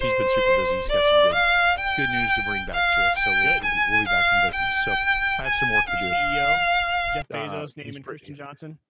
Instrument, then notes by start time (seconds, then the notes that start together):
violin
0.00 C5
0.88 D5
1.32 F5
1.77 G5
2.73 F5
3.15 G5
3.63 G#5
4.05 F5
4.52 G5
5.44 G#5
5.86 F5